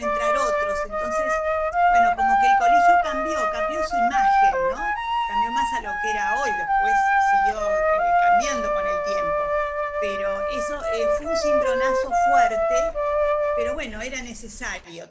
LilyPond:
\new Staff \with { instrumentName = "flute" } { \time 4/4 \tempo 4 = 139 d''2 dis''2 | f''4 g''4 f''4 dis''4~ | dis''4 f''8 g''4 c''8 gis''8 ais''8~ | ais''4. gis''2 g''8~ |
g''4. dis''4 f''4 d''8~ | d''1~ | d''4 e''8 d''8 e''8 d''8 c''4 | f''4 e''4 d''2 | }